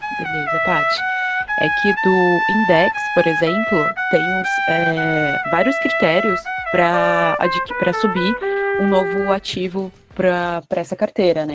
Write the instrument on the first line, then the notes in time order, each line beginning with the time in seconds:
trumpet
0.00 G#5
0.24 F#5
0.47 E5
0.96 F#5
1.47 G#5
1.96 A5
2.93 G#5
3.45 E5
3.95 F#5
4.44 G5
4.96 F#5
5.44 E5
6.45 F#5
6.65 E5
6.92 D5
7.42 C5
7.69 B4
7.92 A4
8.15 B4
8.41 G4